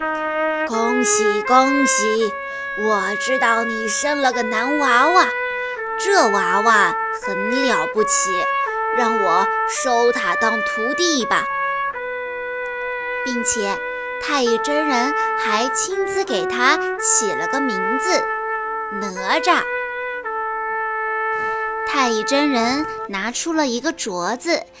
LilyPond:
\new Staff \with { instrumentName = "trumpet" } { \time 4/4 \tempo 4 = 83 dis'4 gis'4 c''4 cis''4~ | cis''2 b'2 | a'2 b'4 cis''4 | a'4. d''2 cis''8~ |
cis''8 b'2.~ b'8 | a'2 g'8 fis'4 a'8~ | a'2~ a'8 b'4. | a'1 | }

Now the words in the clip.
：“恭喜恭喜！我知道你生了个男娃娃，这娃娃很了不起，让我收他当徒弟吧。”并且太乙真人还亲自给他起了个名字——哪吒。太乙真人拿出了一个镯子、